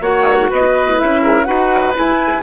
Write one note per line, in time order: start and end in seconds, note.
0.00 0.48 A#3
0.00 0.97 F#4
0.00 0.49 C#5
0.00 0.50 F#5
0.49 1.00 B3
0.49 1.21 B4
0.49 0.99 D#5
0.97 1.47 C#4
0.97 1.45 E4
0.97 1.44 E5
1.22 1.46 A#4
1.44 1.95 D#4
1.44 1.93 F#4
1.44 2.42 B4
1.44 1.92 F#5
1.94 2.42 E4
1.94 2.42 G#5